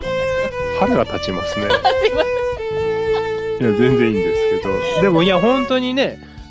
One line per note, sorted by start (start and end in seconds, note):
0.01 0.50 C5
0.50 1.02 B4
1.05 1.82 D5
1.82 2.05 C5
2.05 2.57 B4
2.57 3.60 A4
3.61 4.12 G#4
4.12 4.62 A4
4.62 5.14 B4
5.18 5.70 C#5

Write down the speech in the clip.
私は。腹が立ちますね。すいません。いや、全然いいんですけど。でも、いや、本当にね、